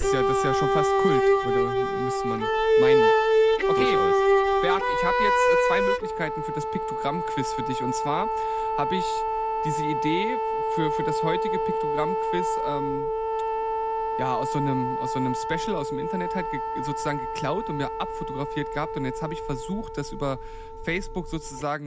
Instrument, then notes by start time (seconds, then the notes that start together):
violin
0.02 G4
2.39 A4
3.61 G4
4.79 B4
6.01 A4